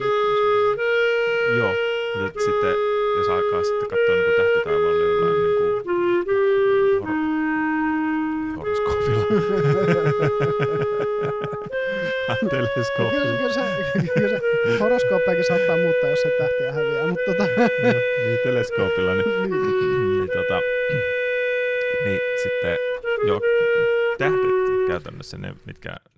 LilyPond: \new Staff \with { instrumentName = "clarinet" } { \time 4/4 \tempo 4 = 77 gis'4 ais'2 gis'4~ | gis'4 ais'4 gis'4. f'8 | g'4 dis'2 gis'4~ | gis'2. c''4 |
cis''2 b'8 ais'8 b'4~ | b'4. ais'8 b'2 | ais'4 fis'4 b'2~ | b'4. ais'16 gis'16 ais'4 fis'4 | }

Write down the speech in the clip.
liikkumisen tavalla. Joo, mutta sitten jos alkaa sitten katsoa niin kuin tähtitaivaalle jollain mm. niin kuin, hor- ei horoskoopilla. Teleskoopilla. Kyllä, se, kyllä, se, kyllä se horoskooppiakin saattaa muuttaa, jos se tähtiä häviää. Mutta tota. niin, teleskoopilla. Niin, niin. niin, tota, niin sitten jo tähdet käytännössä, ne mitkä